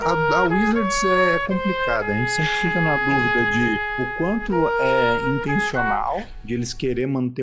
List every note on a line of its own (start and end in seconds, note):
0.00 0.49 A#4
0.49 0.74 G#4
0.74 1.49 C#5
1.49 1.99 C5
2.00 4.50 G#4
4.51 5.46 A#4
5.46 5.71 G#4
5.75 6.00 F#4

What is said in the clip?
A, a Wizards é, é complicada. A gente sempre fica na dúvida de o quanto é intencional de eles querer manter